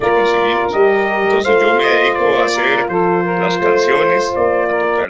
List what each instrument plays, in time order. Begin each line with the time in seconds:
0.00 tuba A#3, horn F4, saxophone A#4, trumpet D5
0.72 tuba G3, horn G4, trumpet D#5
1.43 tuba A3, horn F4, saxophone C5, trumpet F5
1.83 trumpet D#5
2.13 tuba A#3, trumpet D5
2.54 saxophone A#4
2.88 tuba F3, saxophone A4, trumpet C5
3.23 saxophone A#4
3.59 tuba A3, saxophone C5
4.35 tuba A#3, trumpet D5
4.70 saxophone A#4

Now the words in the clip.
que conseguimos. Entonces, yo me dedico a hacer las canciones, a tocar